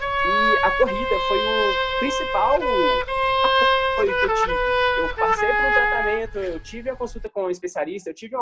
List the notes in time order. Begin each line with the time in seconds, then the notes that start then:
0.00 C#5
0.86 C5
2.60 B4
3.07 C5
4.07 B4
4.27 A4
4.47 B4
5.17 A4
5.36 G#4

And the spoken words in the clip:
e a corrida foi o principal apoio que eu tive. Eu passei por um tratamento, eu tive a consulta com um especialista, eu tive um